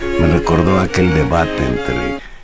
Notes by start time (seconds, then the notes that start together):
0.00 C#4 F4 G#4 C#5
0.43 C4 D#4 D#5
0.66 F5
0.86 A#3 C#4 A#4 F#5
1.31 C4 D#4 G#4 D#5
1.74 C#4 F5